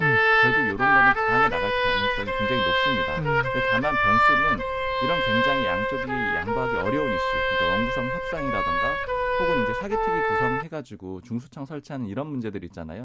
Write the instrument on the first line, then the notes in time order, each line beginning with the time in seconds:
oboe
0.00 A4
0.78 G4
1.14 A4
1.50 B4
2.26 C5
3.24 A#4
3.43 C5
3.81 D5
4.58 C5
6.07 G#4
6.46 A#4
6.84 C5
8.36 C#5
9.07 B4
9.89 A4